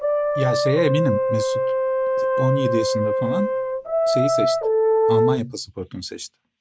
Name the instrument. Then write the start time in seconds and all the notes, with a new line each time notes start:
horn
0.00 D5
0.76 C5
3.85 E5
4.61 A4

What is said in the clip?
Ya şeye eminim Mesut 17 yaşında falan şeyi seçti. Almanya pasaportunu seçti.